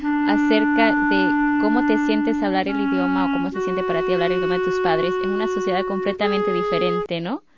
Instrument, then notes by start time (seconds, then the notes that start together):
clarinet
0.00 D4
2.64 C#4
3.52 F#4
6.18 G#4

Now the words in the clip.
acerca de cómo te sientes hablar el idioma o cómo se siente para ti hablar el idioma de tus padres en una sociedad completamente diferente, ¿no?